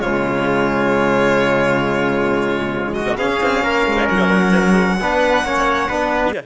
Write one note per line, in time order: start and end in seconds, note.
0.00 3.17 C#3
0.00 3.19 G#3
0.00 2.94 F4
0.00 2.93 C#5
2.93 3.17 F#4
2.93 3.16 D#5
3.17 3.41 C#4
3.17 5.00 C#4
3.17 3.63 G#4
3.17 4.07 F5
3.42 3.63 C4
3.63 3.86 A#3
3.63 4.98 A#4
3.86 4.08 G#3
4.09 5.00 F#3
4.09 6.33 F#5
5.00 5.43 B3
5.00 5.45 D4
5.00 5.45 B4
5.43 5.88 A#3
5.43 5.89 C#4
5.43 5.88 C#5
5.88 6.33 B3
5.88 6.33 D4
5.88 6.33 B4